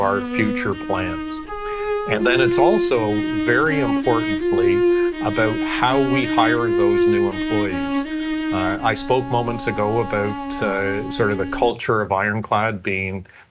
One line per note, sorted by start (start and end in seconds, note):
0.00 0.73 B3
0.73 1.46 D#4
1.47 2.19 G#4
2.19 2.92 F4
2.92 3.66 D#4
3.66 4.02 C#4
4.03 4.40 D#4
4.40 5.12 F4
5.12 5.85 D#4
5.87 6.22 C#4
6.22 6.57 D#4
6.57 7.30 F4
7.31 7.68 D#4
7.68 8.05 C#4
8.05 8.78 D#4
8.78 11.71 C#4